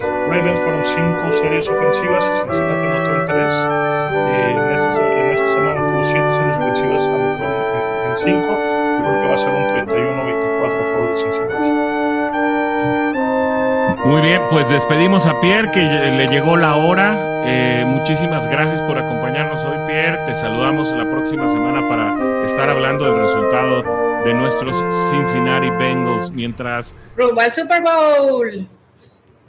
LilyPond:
<<
  \new Staff \with { instrumentName = "trumpet" } { \time 4/4 \tempo 4 = 73 b'2 d''4 e''4 | fis''8 g''4 fis''8 e''4 d''4 | g''2 fis''4 g''4 | e''2 fis''4 g''4 |
a''4 ais''2 g''4~ | g''1~ | g''2 f''4 dis''4 | f''8 dis''8 d''4 c''2 | }
  \new Staff \with { instrumentName = "horn" } { \time 4/4 fis'2 b'4 cis''4 | d''4 b'8 a'8 g'4 fis'4 | g'4 a'2 b'4 | a'2. ais'4 |
c''4 d''2 ais'4~ | ais'1~ | ais'2. c''4~ | c''4 ais'4 a'2 | }
  \new Staff \with { instrumentName = "trombone" } { \time 4/4 d'2 b8 d'8 g'4 | a'4 d'4. cis'8 d'4~ | d'4 e'4 d'2 | cis'2 d'2 |
dis'4 f'2 dis'4~ | dis'1~ | dis'2 f'4 g'4 | c'4 d'8 dis'8 f'2 | }
  \new Staff \with { instrumentName = "tuba" } { \time 4/4 b4. a8 g8 fis8 e4 | d4 g4 a4 d4 | b4 cis'4 d'4 g4 | a2 d'2 |
c'4 ais2 dis4~ | dis1~ | dis4 dis'4 d'4 c'8 ais8 | a4 ais4 f2 | }
>>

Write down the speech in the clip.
Ravens fueron cinco series ofensivas y Cincinnati anotó en tres. En, esta, en esta semana tuvo siete series ofensivas, anotó en, en, cinco. Yo creo que va a ser un 31-24 a favor de Cincinnati. Muy bien, pues despedimos a Pierre, que le llegó la hora. Eh, muchísimas gracias por acompañarnos hoy, Pierre. Te saludamos la próxima semana para estar hablando del resultado de nuestros Cincinnati Bengals mientras... Rumbo al Super Bowl.